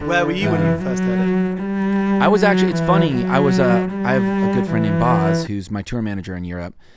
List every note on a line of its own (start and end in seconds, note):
0.00 0.38 D3
0.40 0.79 E3
0.79 1.57 F#3
1.58 2.33 G3
2.33 2.71 F#3
2.71 3.10 E3
3.13 3.89 F#3
3.89 4.66 G3
4.66 5.44 E3